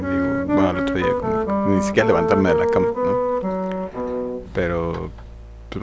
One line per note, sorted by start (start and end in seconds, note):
0.00 0.46 C#4
0.46 0.71 D4
0.72 0.96 C#4
0.99 1.21 B3
1.21 1.45 A3
1.45 1.94 G3
1.97 2.44 A3
2.44 2.93 A#3
2.93 3.41 B3
3.41 3.90 F#3
3.92 4.41 B2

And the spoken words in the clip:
digo, bueno, el otro día como que ni siquiera levantarme de la cama, ¿no? Pero, pues